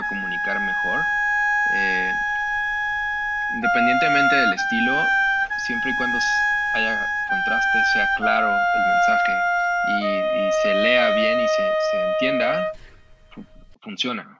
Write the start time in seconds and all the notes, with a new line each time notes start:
0.00 G#5
3.62 F5
4.56 G5
5.48 G#5
7.28 G5
8.20 F5
10.00 D#5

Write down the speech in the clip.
a comunicar mejor. Eh, independientemente del estilo, siempre y cuando haya contraste, sea claro el mensaje y, se lea bien y se, entienda, funciona.